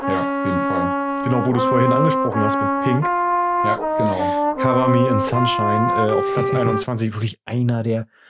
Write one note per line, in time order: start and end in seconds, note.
0.00 1.52 C#4
1.55 2.31 C4
2.33 3.01 C#4
3.01 3.77 F4
3.80 4.17 D#4
4.17 4.55 D4
4.55 5.31 C4
5.32 6.08 F4
6.08 6.84 G4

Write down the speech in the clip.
Ja, auf jeden Fall. Genau, wo du es vorhin angesprochen hast mit Pink. Ja, genau. Cover Me in Sunshine äh, auf Platz 21, wirklich einer der